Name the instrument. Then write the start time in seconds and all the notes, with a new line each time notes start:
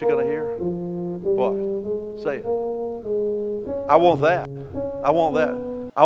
tuba
0.01 A#3
0.59 F3
1.24 G3
1.83 G#3
2.44 A#3
3.03 G#3
3.66 C#4
4.09 C#3
4.74 C#4
5.30 B3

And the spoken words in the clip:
you're going to hear? What? Say it. I want that. I want that. I